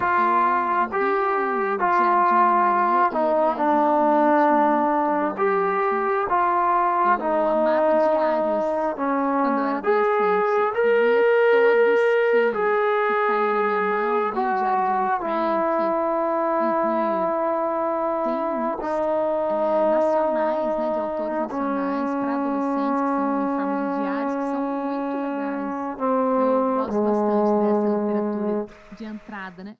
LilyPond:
\new Staff \with { instrumentName = "trombone" } { \time 4/4 \tempo 4 = 67 f'4 g'4 f'4. dis'8 | d'2 g'4 f'4 | dis'2 cis'4 gis'4 | ais'2 gis'2 |
fis'4 e'2.~ | e'4 dis'2. | cis'1~ | cis'4 c'4 gis2 | }